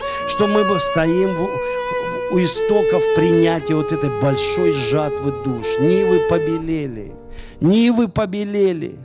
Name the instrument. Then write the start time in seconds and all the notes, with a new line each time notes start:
violin
0.00 C#5
1.02 B4
2.54 A4
3.59 G#4
5.60 A4